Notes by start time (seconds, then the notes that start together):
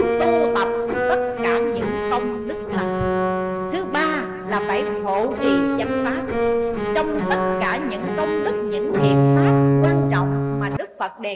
0.00 A#3
0.93 B3
1.36 A#3
1.83 G#3
2.72 F#3
4.49 G#3
5.37 C#4
5.83 C4
6.31 A#3
6.76 G#3
7.19 F#3
8.06 G#3
8.97 C#3